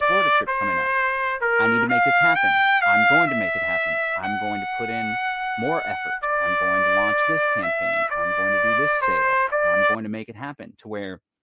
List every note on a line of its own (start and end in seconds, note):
0.00 0.46 D5
0.46 1.40 C5
1.40 1.87 A#4
1.89 2.35 F5
2.35 2.81 G5
2.81 3.27 F5
3.27 4.20 E5
4.23 6.21 F#5
6.21 7.62 D5
7.62 8.09 E5
8.10 9.01 D5
9.01 9.48 C5
9.51 9.95 D5